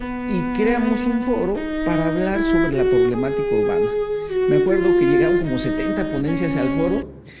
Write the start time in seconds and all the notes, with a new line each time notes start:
0.00 B3
1.55 D#4
2.34 E4
2.73 F#4
3.12 G#4
4.29 F#4
4.68 F4
5.44 D#4
6.26 C#4